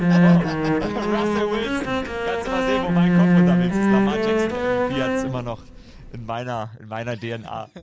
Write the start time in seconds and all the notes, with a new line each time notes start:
0.00 F3
0.42 D#3
0.81 G#3
1.63 C#4
1.84 C4
2.06 A#3
2.45 C4
2.87 F3
3.70 G3
4.10 A3
4.50 B3
4.90 C4